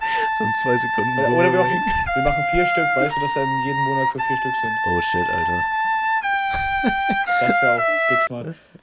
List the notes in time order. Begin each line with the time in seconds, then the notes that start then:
0.00 A5
2.06 F5
3.10 A#5
4.18 A5
6.22 G5
7.26 F5
7.78 E5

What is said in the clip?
so ein zwei Sekunden. Oder, oder wir, machen, wir machen vier Stück, weißt du, dass dann jeden Monat so vier Stück sind. Oh shit, Alter. Das wäre auch big smart.